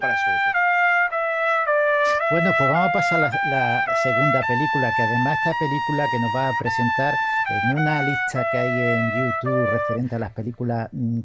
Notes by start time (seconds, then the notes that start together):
0.00 G5
0.53 F5
1.11 E5
1.66 D5
2.19 E5
2.74 F5
3.32 G5
3.87 E5
4.42 A5
5.51 A#5
6.65 A5
7.45 G5
7.76 F#5
8.34 E5
9.45 D5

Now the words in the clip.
para su época. Bueno, pues vamos a pasar a la, segunda película, que además esta película que nos va a presentar en una lista que hay en YouTube referente a las películas mm,